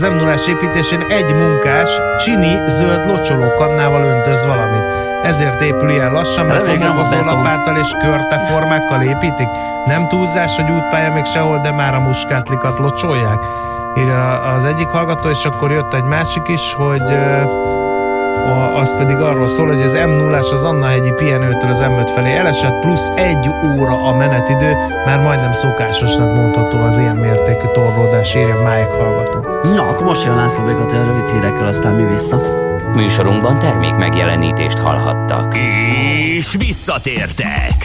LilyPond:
<<
  \new Staff \with { instrumentName = "trumpet" } { \time 4/4 \tempo 4 = 53 dis''4. f''8 g''4 f''4 | g''4 dis''4 f''4 g''4 | f''2. d''4~ | d''2. f''4~ |
f''4 dis''4 d''4 g''4~ | g''4 a''4 g''4 fis''4 | e''2 d''8 cis''8 b'4~ | b'8 a'2.~ a'8 | }
  \new Staff \with { instrumentName = "horn" } { \time 4/4 ais'4 c''8 d''8 dis''4 d''4~ | d''4 c''4 ais'2~ | ais'1~ | ais'2. g'4~ |
g'1~ | g'4 c''4 ais'8 a'4. | b'4 cis''8 b'8 a'4. gis'16 fis'16 | gis'4 e'2. | }
  \new Staff \with { instrumentName = "trombone" } { \time 4/4 g'4 gis'4 ais'2 | g'2 f'4 dis'4 | d'2. f'4~ | f'2. d'4~ |
d'4 c'2 d'4~ | d'4 dis'4 e'4 d'4 | b4 e'4 fis'2 | e'8 b8 cis'2. | }
  \new Staff \with { instrumentName = "tuba" } { \time 4/4 dis'4 gis4 dis4 ais4 | b4 c'4 d'4 dis'4 | ais1~ | ais2. b4~ |
b4 c'2 b4~ | b4 c'4 cis'4 d'4 | gis4 a8 gis8 fis8 e8 d4 | e4 a,2. | }
>>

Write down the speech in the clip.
m 0 építésén egy munkás csini zöld locsolókannával öntöz valamit. Ezért épül ilyen lassan, mert homokozó lapáttal és körte formákkal építik. Nem túlzás, hogy útpálya még sehol, de már a muskátlikat locsolják. Írja az egyik hallgató, és akkor jött egy másik is, hogy a, az pedig arról szól, hogy az m 0 az Anna-hegyi pihenőtől az M5 felé elesett, plusz egy óra a menetidő, már majdnem szokásosnak mondható az ilyen mértékű torlódás, írja Mike hallgató. Na, akkor most jön László Békat a rövid hírekkel, aztán mi vissza. Műsorunkban termék megjelenítést hallhattak. És visszatértek!